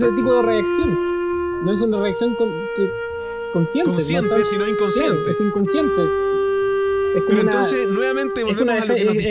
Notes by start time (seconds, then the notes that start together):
0.00 F4
1.87 A#4
4.20 G#4
5.64 G4